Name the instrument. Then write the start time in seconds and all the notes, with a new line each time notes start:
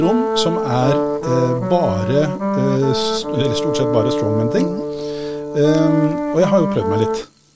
bassoon
0.00 A3
0.79 D3
1.20 E3
1.60 F#3
2.38 G3
2.80 A3
3.21 D3
5.61 D4
6.39 G3
6.78 A3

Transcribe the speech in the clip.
rom som er eh, bare eh, Eller stort sett bare strongman-ting. Eh, og jeg har jo prøvd meg litt.